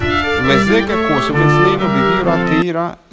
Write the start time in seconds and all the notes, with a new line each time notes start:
0.00 D4 F4 E5 F5
0.22 A4 D5
0.43 G3 A#4 E5
0.65 E4 F5
0.78 G5
0.86 A3 A4 C#5 E5
1.12 G4
1.31 D3 F4 A4 D5
1.78 G3 G4 A#4 E5
2.22 F3 C4 A4 F5
2.45 D#5